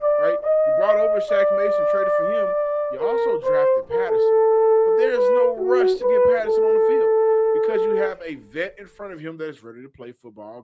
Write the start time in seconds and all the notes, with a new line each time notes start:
0.00 D5
0.43 D#5
1.28 D5
3.00 A#4
3.42 C5
3.90 A#4
4.07 A4
5.14 B4
5.57 F#4
6.00 B4
6.44 A4